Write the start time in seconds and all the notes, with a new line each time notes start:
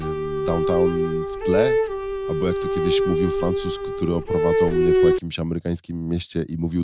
0.00 G4
1.40 A4
1.87 G4
4.27 A4
4.70 F#4